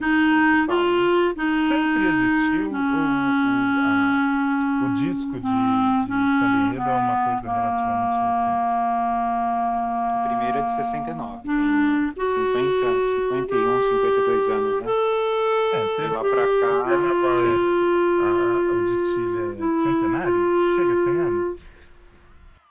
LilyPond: \new Staff \with { instrumentName = "clarinet" } { \time 4/4 \tempo 4 = 89 dis'4 f'4 dis'2 | cis'1 | c'4 cis'4 b4 ais4~ | ais1~ |
ais4 d'4 fis'2 | g'2 a'2 | g'4 f'2.~ | f'4 e'4 f'2 | }